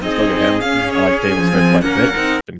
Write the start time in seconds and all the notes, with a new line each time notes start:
0.00 C4 D#4 G#4 D#5
0.60 C#4 F5
0.90 C#5
1.21 G#5
1.36 F3
1.51 C4
1.80 A#3 C#4 A#4 F#5
2.15 C4 D#4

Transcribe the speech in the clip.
can still get him, mm. I like Pavin Smith quite a bit. Been